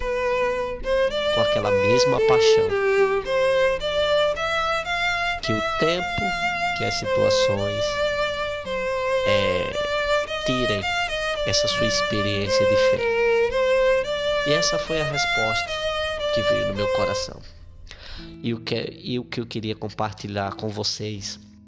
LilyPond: \new Staff \with { instrumentName = "violin" } { \time 4/4 \tempo 4 = 111 b'4. c''8 d''4 b'4 | a'4 g'4 c''4 d''4 | e''4 f''4 e''4 f''4~ | f''4 c''4 d''2 |
c''2 d''4 dis''4 | f''8 dis''8 d''2 c''4 | ais'4 c''4 d''4. dis''8 | f''4 dis''4 d''4 c''4 | }